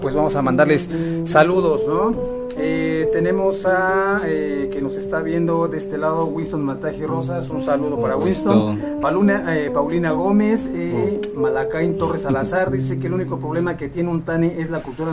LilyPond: \new Staff \with { instrumentName = "tuba" } { \time 4/4 \tempo 4 = 140 g4 f4 e4 f8 g8 | a4 b4 c'4 a4 | g8 f8 g2.~ | g1~ |
g8 c4 c'4 ais4 dis'8~ | dis'8 d'4 c'4 b4 c'8~ | c'4. gis4 a4 g8~ | g4. c2~ c8 | }